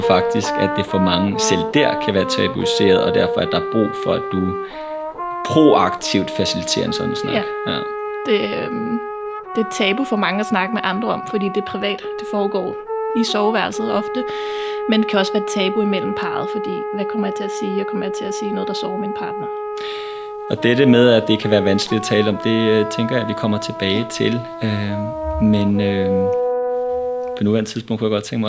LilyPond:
\new Staff \with { instrumentName = "trombone" } { \time 4/4 \tempo 4 = 70 ais8 d'8 dis'8 a8 d'8 c'8 ais4 | g'4. dis'8 f'4 dis'4 | gis'2. fis'4~ | fis'2 gis'4 a'8 fis'8 |
gis'1~ | gis'1 | dis'4 gis'8 fis'8 e'2~ | e'4 dis'4 b2 | }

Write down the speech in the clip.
faktisk, at det for mange selv der kan være tabuiseret, og derfor er der brug for, at du proaktivt faciliterer en sådan snak. Ja. ja. Det, øh, det er tabu for mange at snakke med andre om, fordi det er privat. Det foregår i soveværelset ofte, men det kan også være tabu imellem parret, fordi hvad kommer jeg til at sige? Jeg kommer til at sige noget, der sover min partner. Og dette med, at det kan være vanskeligt at tale om, det øh, tænker jeg, at vi kommer tilbage til. Øh, men øh, på nuværende tidspunkt kunne jeg godt tænke mig